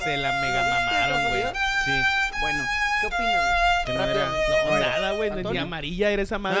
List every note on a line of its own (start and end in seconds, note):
0.00 1.53 F5
1.53 2.31 G5
2.32 3.10 G#5
3.10 3.85 F5
3.85 5.41 D#5